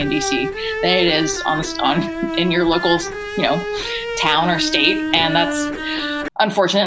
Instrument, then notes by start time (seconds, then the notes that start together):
cello
0.00 G4
0.53 A4
1.09 G4
1.36 F4
1.64 E4
2.72 F4
3.00 G4
3.12 G#4
3.82 A#4
4.34 D#4
5.19 D4
5.76 D#4
5.99 D4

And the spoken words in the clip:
in DC than it is on on in your local you know town or state and that's unfortunate.